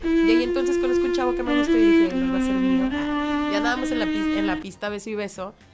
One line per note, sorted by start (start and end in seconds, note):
0.04 0.43 E4
0.43 1.46 F4
1.46 1.67 D4
1.67 2.08 E4
2.10 2.91 C4
2.91 3.74 D4
3.76 4.59 D#4